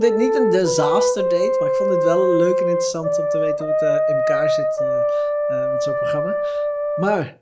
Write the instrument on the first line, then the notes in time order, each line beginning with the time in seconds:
horn
0.00 A4
0.63 B4
1.16 C5
3.01 D5
3.59 D#5
4.77 D5